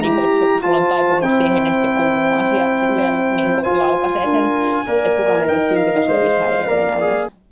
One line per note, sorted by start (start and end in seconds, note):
0.00 0.61 E4
0.00 0.61 G4
0.00 0.61 A#5
0.61 1.22 F4
0.61 4.23 C5
0.61 1.21 A5
1.21 3.64 C4
1.21 3.64 E4
1.21 3.63 G5
3.63 4.85 F4
3.63 4.23 F4
3.63 5.44 G#5
4.23 4.84 D4
4.23 4.83 A#4
4.85 5.47 A#3
4.85 6.07 A#4
4.85 5.47 D5
5.47 6.08 D#4
5.47 6.67 D#5
5.47 5.76 G5
5.76 7.27 F5
6.08 6.69 G#3
6.08 6.67 C5
6.67 7.29 A#3
6.67 6.97 A#4
6.67 7.28 D5
7.00 7.29 G#4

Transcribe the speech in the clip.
niin kuin, että su, sulla on taipumus siihen sitten joku muu asia sitten Joo, niin kuin laukaisee sen. Että kukaan ei ole syntymäsyömishäiriöinen NS.